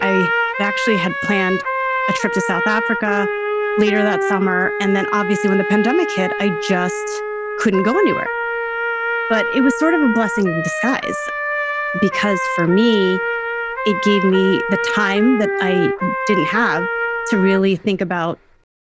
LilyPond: \new Staff \with { instrumentName = "trumpet" } { \time 4/4 \tempo 4 = 109 ais'4 c''4 cis''4 c''4 | ais'4. gis'4. g'4 | gis'1~ | gis'2 c''4 ais'4~ |
ais'2. dis''4 | d''2 c''4 ais'4~ | ais'4 c''4 ais'4. gis'8 | g'4 c''4 ais'2 | }